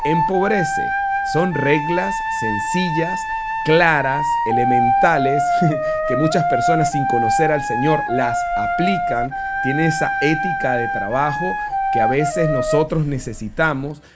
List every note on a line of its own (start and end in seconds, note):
0.00 0.30 A5
0.32 1.50 G5
1.50 3.90 A5
3.91 4.49 A#5
4.49 5.09 G5
5.10 5.70 F5
5.70 6.30 D#5
6.30 6.90 F5
6.91 7.49 G5
7.49 8.08 G#5
8.08 9.28 F5
9.30 11.09 G5
11.09 11.69 G#5
11.69 12.14 G5
12.18 12.30 F5
12.30 12.90 D#5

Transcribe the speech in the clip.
empobrece. Son reglas sencillas, claras, elementales, que muchas personas sin conocer al Señor las aplican tiene esa ética de trabajo que a veces nosotros necesitamos,